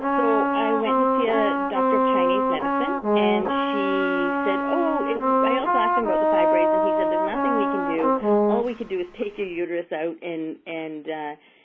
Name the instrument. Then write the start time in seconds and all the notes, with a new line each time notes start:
trombone
0.00 C#4
0.84 C4
1.31 C#4
1.73 C4
2.61 C#4
3.02 G#3
3.47 C#4
5.19 C4
5.65 F4
6.04 D#4
7.32 C#4
8.01 C4
8.20 G#3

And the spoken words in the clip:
So I went to see a doctor of Chinese medicine, and she said, "Oh." It, I also asked him about the fibroids, and he said, "There's nothing we can do. All we could do is take your uterus out, and and uh,